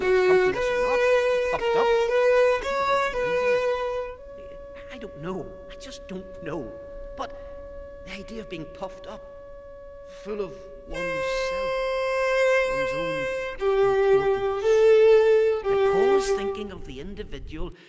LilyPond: \new Staff \with { instrumentName = "violin" } { \time 4/4 \tempo 4 = 115 fis'4 b'2 ais'4 | b'4 cis''4 b'2 | cis''1~ | cis''1~ |
cis''1~ | cis''4 c''2.~ | c''2 g'2 | a'2 g'2 | }